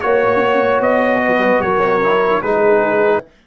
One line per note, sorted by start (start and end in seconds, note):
0.00 0.80 A#3
0.00 2.01 F#4
0.00 0.80 C#5
0.00 1.23 C#5
0.80 1.60 B3
0.80 1.61 D#5
1.24 1.62 B4
1.61 2.42 F#3
1.61 2.43 A#4
1.61 2.41 C#5
2.02 2.43 E4
2.42 3.20 G#3
2.42 3.20 D#4
2.42 3.20 G#4
2.42 3.20 B4